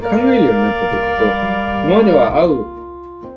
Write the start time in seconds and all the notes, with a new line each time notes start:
0.00 A#3 A#4 D5 F5
1.16 G3